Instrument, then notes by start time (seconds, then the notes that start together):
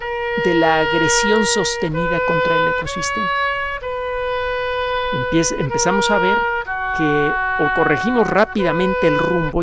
oboe
0.00 A#4
1.93 B4
2.85 C#5
3.81 B4
5.69 A#4
6.65 F#4
8.58 B4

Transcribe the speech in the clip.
de la agresión sostenida contra el ecosistema. empezamos a ver que o corregimos rápidamente el rumbo